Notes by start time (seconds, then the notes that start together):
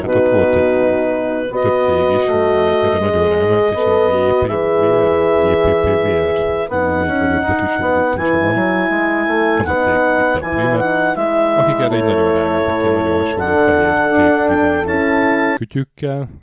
0.00 B2 D#4 F#4 B4
1.50 B3 F#4 B4 D#5
2.27 A3
3.00 G#3 G#4
3.74 B3 A4
4.11 F#4
4.46 E3 G#4 E5
6.67 B3 D#4 F#5
7.06 C#4
7.42 D#4
7.81 B3
8.17 E3 E4 G#5
8.55 F#3
8.89 G#3
9.27 A3
9.64 B3 D#4 F#5
10.40 E3 E4 G#5
10.77 D#4 F#5
11.14 G#3 E4 E5
11.88 A3 A4 C#5
12.62 A2
13.36 D3 D4 F#5
14.10 D4
14.48 G5
14.83 C#4 E4 A5